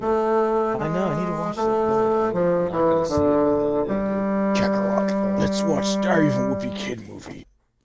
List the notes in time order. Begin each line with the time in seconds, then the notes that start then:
0.00 A3
0.77 G#3
1.56 A3
2.32 F3
2.71 E3
3.08 D3
3.87 G3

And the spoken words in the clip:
Shit. I know. I need to watch that. Hell yeah, I'm not gonna see it, but hell yeah, dude. Kakarot. Fuck. Let's watch Diary of a Whoopi Kid movie.